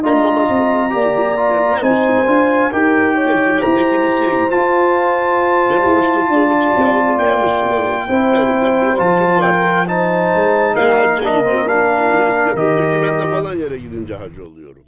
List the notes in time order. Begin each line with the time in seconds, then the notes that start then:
0.00 D4 F4 D#5 A#5
0.49 C4
0.90 A#3 G4 D5
1.36 F4
1.80 C4 D#4 C5 G#5
2.26 D4 F4
2.72 D#4 G4 A#4 G5
3.14 C#5
3.61 E4 C5 A#5
4.50 F4 A5
5.85 E4
6.28 D4 D5
6.76 C4
7.18 A#3 G5
8.07 C4 E4 C5
8.96 F3 F4 A5
9.41 A#4 G5
9.86 D#4 C5 A5
10.35 G#3
10.74 A#3 A#4 F5
11.23 D4 D#5
11.44 C4
11.66 D4 F5
12.53 D#3 G4 D#5